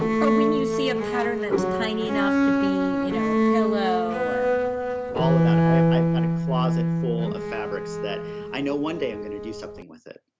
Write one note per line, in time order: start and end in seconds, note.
0.00 1.00 A3
1.00 1.51 G#3
1.55 2.06 F#3
2.06 3.10 C#4
3.10 4.12 A3
4.12 5.15 B3
5.18 7.24 E3
7.24 9.82 G#3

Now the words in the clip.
Or when you see a pattern that's tiny enough to be, you know, a pillow or all about it. I have, I've got a closet full of fabrics that I know one day I'm going to do something with it.